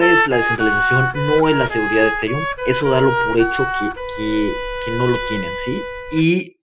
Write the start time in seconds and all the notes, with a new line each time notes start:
0.00 A4
0.30 G#4
0.58 F#4
1.14 B4
1.42 A#4
1.69 G#4
2.26 C#5
2.57 B4
2.83 A#4
3.37 F#4
3.96 B4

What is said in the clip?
es la descentralización, no es la seguridad de Ethereum. Eso da lo por hecho que, que, que no lo tienen, ¿sí? Y